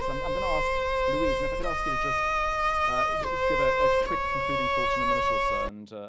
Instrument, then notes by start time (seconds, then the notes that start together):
viola
0.00 C5
1.63 D#5
3.23 C5
4.05 C#5